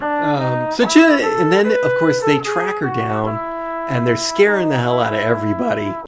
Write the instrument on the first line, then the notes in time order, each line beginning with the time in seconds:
trombone
0.00 D4
0.38 D#4
0.84 E4
1.22 A4
1.63 B4
2.21 A4
2.44 G#4
2.82 F#4
3.25 E4
4.46 D#4
4.83 E4